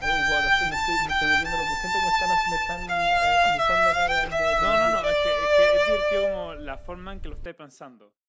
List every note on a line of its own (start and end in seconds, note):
0.00 0.71 G5
0.71 1.07 A5
1.09 1.44 G5
1.44 2.87 A5
2.88 3.58 F5
3.58 3.93 E5
3.93 4.07 F5
4.07 4.25 G5
4.31 5.03 E5
5.03 6.46 D5